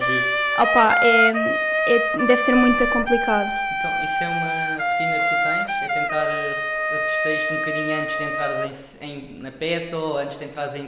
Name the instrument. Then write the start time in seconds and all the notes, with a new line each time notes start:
trumpet
0.00 D5
0.63 D#5
0.89 F5
1.33 D#5
2.17 D5
3.06 G5
4.78 F5
5.67 G5
5.89 F5
6.09 D#5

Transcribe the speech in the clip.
Yeah, Opa, é, é, deve ser muito complicado. Então, isso é uma rotina que tu tens? É tentar absteste um bocadinho antes de entrares em, em, na peça ou antes de entrares em